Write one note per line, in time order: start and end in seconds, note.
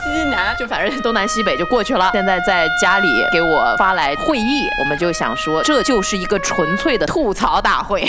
0.00 0.67 F5
0.70 2.01 D#5
2.01 4.00 F5
4.00 4.33 D#5
4.34 5.00 G#5
5.00 6.34 D#5
6.35 7.02 C#5